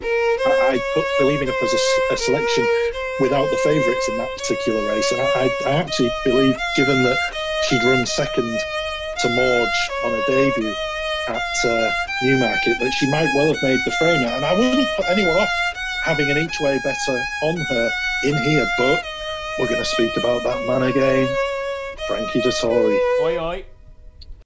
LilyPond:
\new Staff \with { instrumentName = "violin" } { \time 4/4 \tempo 4 = 82 ais'8 c''8 cis''4 c''4 ais'4 | c''2 cis''2 | dis''4 f''4 dis''8 f''8 dis''4~ | dis''8 f''4 cis''4 dis''4 f''8~ |
f''8 g''4 gis''4 fis''8 f''8 dis''8~ | dis''8 f''4 fis''4 gis''4. | fis''4 f''4 dis''2 | cis''2 dis''4 b'4 | }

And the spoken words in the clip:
I, I put believing up as a, a, selection without the favourites in that particular race, and I, I, actually believe, given that she'd run second to Morge on her debut at uh, Newmarket, that she might well have made the frame. And I wouldn't put anyone off having an each way better on her in here, but we're going to speak about that man again, Frankie Dettori. Oi, oi.